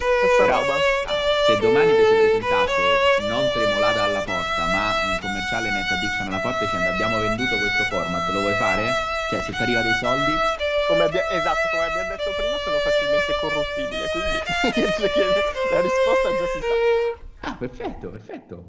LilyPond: \new Staff \with { instrumentName = "violin" } { \time 4/4 \tempo 4 = 112 b'4 cis''4 d''4 a'4~ | a'8 b'8 cis''4 d''2 | e''4.~ e''16 fis''2 e''16~ | e''4.~ e''16 fis''4 e''4~ e''16~ |
e''4.~ e''16 fis''4 e''4 d''16~ | d''8. e''2 d''4~ d''16~ | d''2 dis''4 f''8 dis''8 | d''4 c''2 ais'4 | }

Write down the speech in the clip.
stessa Però, roba. Se domani ti si presentasse non Tremolada alla porta, ma un commerciale Net Addiction alla porta dicendo abbiamo venduto questo format, lo vuoi fare? Cioè, se ti arriva dei soldi... Come abbia... Esatto, come abbiamo detto prima, sono facilmente corruttibile, quindi la risposta già si sa. Ah, perfetto, perfetto.